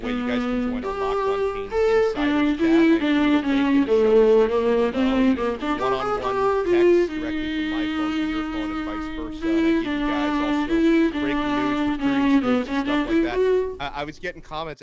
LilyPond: \new Staff \with { instrumentName = "viola" } { \time 4/4 \tempo 4 = 140 b2 g'2 | a'4 d'4 e'4 d'4 | cis'4 a4. ais4 c'8~ | c'8 ais8 d'8 g'8 gis'8 g'4 f'8~ |
f'8 dis'2.~ dis'8~ | dis'2 e'4 d'4~ | d'4 e'4 d'2 | cis'4 b8 cis'8 d'8 e'8 fis'4 | }